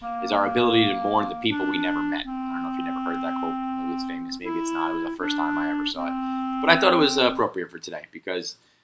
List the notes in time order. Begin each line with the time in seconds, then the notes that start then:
0.01 A#3
1.48 D4
2.24 C4
4.42 E4
5.19 D4
5.95 C4